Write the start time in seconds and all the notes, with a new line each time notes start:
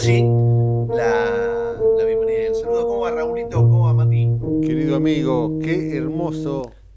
0.01 A#2
0.88 A#3
1.77 A3
2.64 A#3
3.53 A#2
4.42 D#3